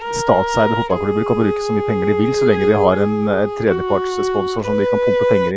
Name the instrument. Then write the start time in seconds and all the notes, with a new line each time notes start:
violin
0.00 A#4
0.90 G#4
3.68 F#4
4.63 B4